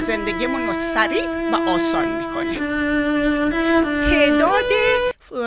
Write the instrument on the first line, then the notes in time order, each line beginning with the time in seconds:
cello
0.00 E4
2.57 D4
3.51 E4
3.83 D4
4.49 B4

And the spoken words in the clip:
زندگیمون رو سریع و آسان می‌کنه. تعداد